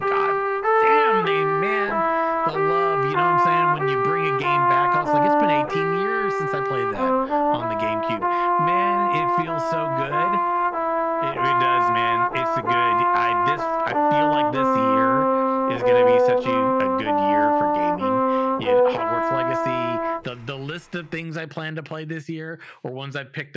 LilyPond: \new Staff \with { instrumentName = "trombone" } { \time 4/4 \tempo 4 = 95 g'4 a'4 g'4 e'4 | g'4 f'4 g'4 f'4 | d'4 g'2 c'8 d'8 | e'4 f'2 e'4 |
f'4 e'4 f'4. e'8 | f'4. e'8 d'4 c'4~ | c'4 b4 c'4 d'4~ | d'8 c'4 b8 e'2 | }